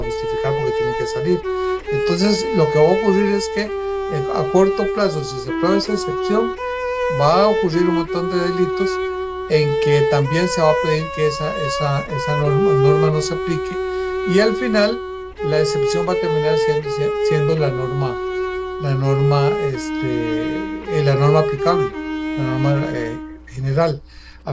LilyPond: \new Staff \with { instrumentName = "violin" } { \time 4/4 \tempo 4 = 82 a'2 fis'8 gis'8 a'4~ | a'4 g'2~ g'8 e'8 | fis'4 b'4 a'8 e'8 fis'4~ | fis'4 a'4 b'4 cis''4~ |
cis''8 b'8 g'4 fis'2~ | fis'4 gis'4 a'4 gis'4 | fis'2 gis'4 dis'4~ | dis'8 gis'4 g'8 dis'2 | }